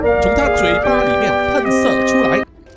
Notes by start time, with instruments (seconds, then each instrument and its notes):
0.00 tuba A#3, trombone A#4, horn D5, trumpet F5
0.43 trombone G#4
0.82 tuba B3, trombone G4, trumpet G5
1.64 tuba C4, horn C5, trumpet D#5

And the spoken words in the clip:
从他嘴巴里面喷射出来，